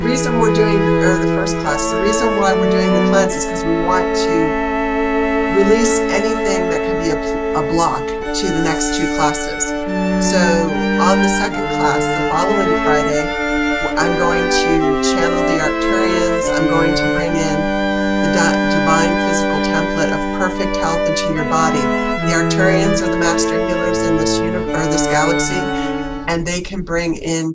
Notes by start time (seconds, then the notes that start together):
0.00 E3 E4 G#4 B4
1.64 A3 A4 C#5
2.44 F#3 A3 D5
2.88 B3
3.28 A3 C#4 E5
8.21 D4 F#5
9.86 F#3 A5
10.67 G3 A#4 G5
11.50 D3 A4 F5
12.33 A3 C#4 E5
13.12 D4 F5
13.97 B3 G4 G5
14.78 C4 E5
15.20 D4
15.59 A3 E4 C5
16.41 D3 D4 F#5
17.26 G3 B4 G5
20.56 D5
21.35 G#3 B3 E5
22.17 E3 E4 G#4
22.60 C#5
22.82 D5
22.99 A3 A4 C#5
23.84 A2
24.65 D3 D4 F#5
25.48 C#4